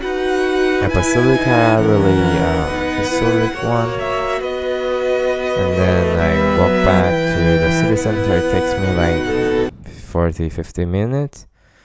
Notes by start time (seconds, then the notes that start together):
0.00 D#4 F#4 B4 F#5
0.88 E4 G#5
1.35 D#4
1.77 E3 C#4 A#4 F#5
2.62 B3 D#4 B4
3.09 E4
3.54 A#3 F#4 C#5
3.99 E5
4.40 B3 B4 D#5
5.74 A3
6.18 G3 B3 E5
6.59 F#3
7.03 E3 G5
7.10 E4
7.92 B3 F#5
8.82 B2 D#4
9.26 A4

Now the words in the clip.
a basilica, really um, historic one. And then I walk back to the city center. It takes me like 40, 50 minutes.